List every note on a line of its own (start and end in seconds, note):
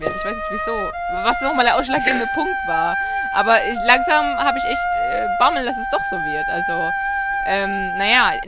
0.00 0.92 D#5
0.92 1.86 F5
1.87 3.74 G5
3.74 5.62 F5
5.65 8.44 G5